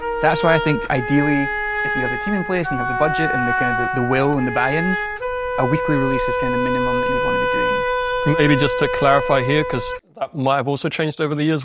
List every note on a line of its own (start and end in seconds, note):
0.00 0.87 A#4
0.90 2.62 G#4
2.62 4.36 F#4
4.36 5.20 G#4
5.20 9.98 B4